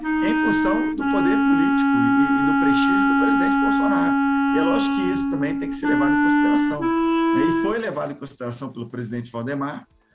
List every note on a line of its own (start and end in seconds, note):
0.00 0.95 D#4
0.95 5.79 C#4
5.80 6.77 D4
6.78 7.72 E4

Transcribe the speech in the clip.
em função do poder político e, e, do prestígio do presidente Bolsonaro. E é lógico que isso também tem que ser levado em consideração. Né? E foi levado em consideração pelo presidente Valdemar,